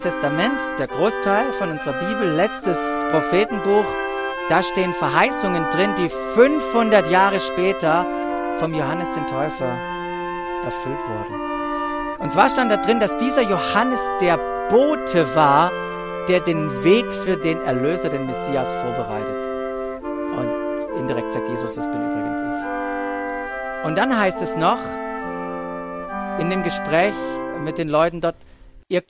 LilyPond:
<<
  \new Staff \with { instrumentName = "flute" } { \time 4/4 \tempo 4 = 69 c''4 g''2 f''4 | g''4 a''4 g''4 e''4~ | e''4 f''4 g''4 a''4~ | a''4 ais''4 a''8 g''8 f''4 |
g''8 f''8 e''4 d''2 | e''4 f''4 e''4 d''4 | c''4 f''2 e''4~ | e''4 d''2 c''4 | }
  \new Staff \with { instrumentName = "oboe" } { \time 4/4 g'4 d''4 dis''4 d''4 | c''2 d''4 c''4~ | c''4. b'8 c''2~ | c''4 d''4 e''4 d''4~ |
d''4 c''2 b'4 | c''2. a'4~ | a'2 g'2 | a'2 g'2 | }
  \new Staff \with { instrumentName = "clarinet" } { \time 4/4 dis'4 g'4 c''4 a'4 | g'4 f'4 d'4 g'4~ | g'4 f'4 e'4 f'4~ | f'2 e'4 a'4 |
g'2 a'4 g'4~ | g'4 a'4 g'4 f'4 | e'4 d'2 c'4~ | c'2 b4 e'4 | }
  \new Staff \with { instrumentName = "bassoon" } { \time 4/4 c'4 b4 c'4 d'4 | e'4 f'4 b4 c'4~ | c'4 d'4 c'4 f4 | f'8 e'8 d'4 cis'4 d'8 c'8 |
b4 c'4 f4 g4 | c'4 f4 c'4 d'4 | a4 d'4 b4 c'4 | a4 f4 g4 c4 | }
>>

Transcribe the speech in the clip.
Testament, der Großteil von unserer Bibel, letztes Prophetenbuch, da stehen Verheißungen drin, die 500 Jahre später vom Johannes den Täufer erfüllt wurden. Und zwar stand da drin, dass dieser Johannes der Bote war, der den Weg für den Erlöser, den Messias, vorbereitet. Und indirekt sagt Jesus, das bin übrigens ich. Und dann heißt es noch in dem Gespräch mit den Leuten dort, ihr,